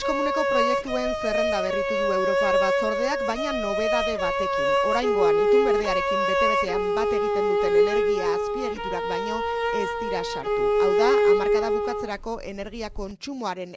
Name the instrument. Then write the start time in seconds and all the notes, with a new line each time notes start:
violin
0.00 C#5
0.87 D#5
1.69 C#5
3.35 D#5
4.18 C#5
5.01 G#4
5.84 C#5
6.66 G#4
8.76 A#4
10.42 G#4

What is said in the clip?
komuneko proiektuen zerrenda berritu du Europar batzordeak, baina nobedade batekin. Oraingoan, itun berdearekin bete-betean bat egiten duten energia azpiegiturak baino ez dira sartu. Hau da, amarkada bukatzerako energia kontsumoaren